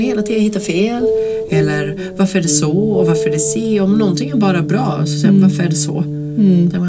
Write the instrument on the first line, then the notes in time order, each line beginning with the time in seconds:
tuba
0.00 G#3
0.99 A3
1.50 G3
1.96 F#3
2.43 D3
2.91 A3
3.87 D3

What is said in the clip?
hela tiden hittar fel eller varför är det så och varför är det si om någonting är bara bra så säger man varför är det så Mm. Där man,